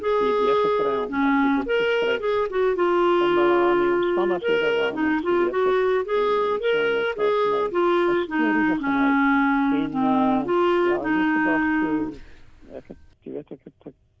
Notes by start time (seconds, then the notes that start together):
0.00 G#4
1.08 C#4
1.65 A#4
2.20 G#4
2.49 F#4
2.75 F4
4.41 A#4
4.93 D#4
5.22 F4
5.49 F#4
6.05 G#4
6.60 A#4
7.16 G#4
7.71 F4
8.27 D#4
8.79 C#4
9.90 C4
10.44 F4
11.00 D#4